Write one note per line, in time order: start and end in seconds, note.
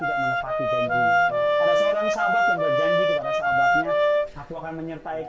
0.00 0.43 F5
0.45 0.88 D#5
0.88 1.30 F5
1.30 1.94 D5
1.94 2.15 D#5
2.16 2.56 F5
2.56 3.20 D5
3.21 3.41 D#5
3.41 3.84 F5
3.84 4.26 D5